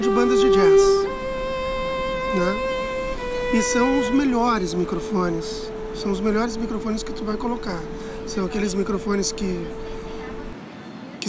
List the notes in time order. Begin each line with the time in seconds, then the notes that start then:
0.00 G4
1.05 C5
3.16 B4
4.21 A4